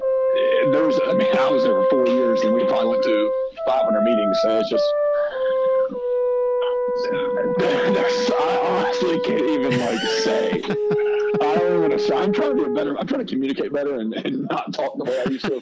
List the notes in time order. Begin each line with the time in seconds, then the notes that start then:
0.00 C5
3.56 E5
4.72 D5
5.32 C5
5.91 B4
10.02 A4
10.64 G#4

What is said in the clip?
there was. I mean, I was there for four years, and we probably went to 500 meetings. So it's just. There's, I honestly can't even like say. I don't even want to say. I'm trying to be a better. I'm trying to communicate better and, and not talk the way I used to in